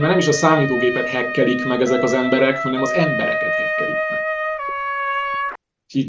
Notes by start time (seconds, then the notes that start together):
0.00 D#5
1.85 E5
2.75 D#5
4.58 C#5